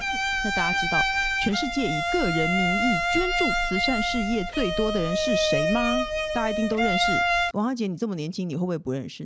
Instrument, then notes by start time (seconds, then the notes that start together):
violin
0.00 G5
1.52 F5
4.53 D#5
6.76 F5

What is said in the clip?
那大家知道全世界以个人名义捐助慈善事业最多的人是谁吗？大家一定都认识。王小姐，你这么年轻，你会不会不认识？